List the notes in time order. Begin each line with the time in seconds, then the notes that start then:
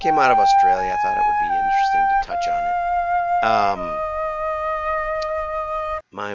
0.00 G5
0.74 G#5
1.49 G5
2.28 F5
3.75 D#5